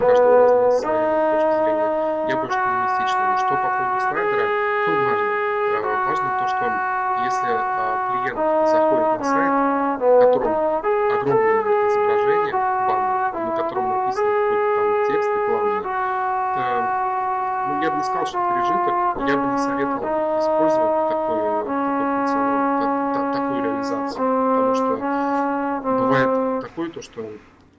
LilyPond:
\new Staff \with { instrumentName = "trombone" } { \time 4/4 \tempo 4 = 72 b4 dis'2 fis'4~ | fis'4 gis'2 fis'4~ | fis'2 dis'4 cis'4 | b8 dis'8 gis'8 a'8 gis'4 fis'4 |
e'8 fis'8 gis'2 fis'4~ | fis'2 f'4 cis'4 | dis'2 cis'2~ | cis'4 c'4 cis'4 c'4 | }